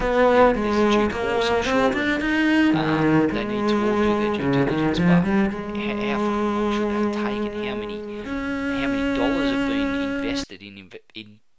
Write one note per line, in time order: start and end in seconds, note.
0.00 0.55 B3
0.55 1.10 G#3
1.11 1.65 A#3
1.65 1.92 C4
1.93 2.20 D4
2.20 2.73 D#4
2.73 3.28 D#3
3.31 4.39 G#3
4.39 4.66 C#3
4.69 4.96 D#3
4.97 5.23 F3
5.23 5.50 G3
5.50 8.24 G#3
8.24 10.44 C#4